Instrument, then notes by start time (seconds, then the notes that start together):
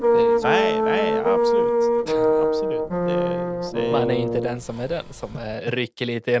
bassoon
0.00 A#3
0.40 A3
1.22 A#3
2.05 D#3
2.89 F3
3.71 A#2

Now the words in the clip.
Så. Nej, nej, absolut. Absolut. Det säger Man är ju inte den som är den som eh, rycker lite i